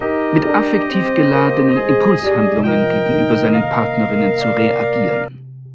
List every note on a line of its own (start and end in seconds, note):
0.00 0.43 D#4
0.00 1.75 G4
0.00 0.88 A#4
0.00 2.63 D#5
0.45 0.89 D4
0.89 1.31 C4
0.89 2.23 C5
1.31 1.75 A#3
1.75 2.22 G#3
1.75 2.63 G#4
2.23 2.63 G3
2.23 2.64 D5
2.63 3.07 F3
2.63 5.28 A#4
2.63 4.40 D#5
2.63 3.51 G5
3.10 3.54 D#3
3.52 5.28 A#3
3.52 5.28 F5
4.40 5.28 D5